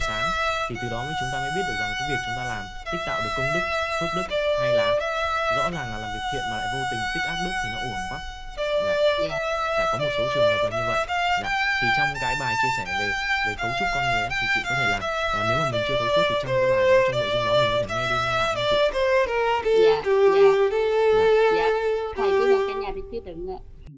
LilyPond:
\new Staff \with { instrumentName = "violin" } { \time 4/4 \tempo 4 = 84 e''4 fis''2. | e''2 d''4 e''4 | fis''1 | d''4 e''4 d''4 e''8 f''8 |
g''4 a''4 g''4 f''4 | g''8 f''8 e''4 d''4 c''4 | d''4 e''4 d''8 c''8 ais'8 a'8 | g'4 a'2 g'4 | }